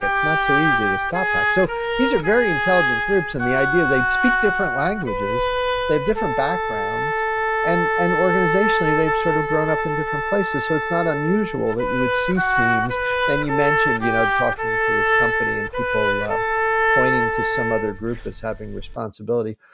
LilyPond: \new Staff \with { instrumentName = "oboe" } { \time 4/4 \tempo 4 = 107 g'2 gis'4 ais'4 | gis'2 fis'2~ | fis'4 b'2 a'4~ | a'1~ |
a'1~ | a'4 b'4 fis'4 b'4 | a'4 g'4 a'2 | b'4 a'2. | }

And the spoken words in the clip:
It's not so easy to stop hack. So these are very intelligent groups, and the idea is they speak different languages, they have different backgrounds, and and organizationally they've sort of grown up in different places. So it's not unusual that you would see seams. Then you mentioned, you know, talking to this company and people. Uh, pointing to some other group as having responsibility.